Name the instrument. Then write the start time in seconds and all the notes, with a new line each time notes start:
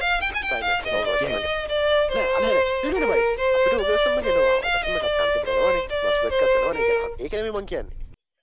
violin
0.00 F5
0.21 G5
0.34 G#5
0.42 G5
0.61 F5
0.84 D#5
1.05 D5
1.26 D#5
1.68 D5
2.08 C5
2.94 A#4
3.37 C5
3.78 D5
4.23 C5
4.62 F5
4.83 D#5
5.02 D5
5.45 C5
5.90 D5
6.29 C5
6.72 A#4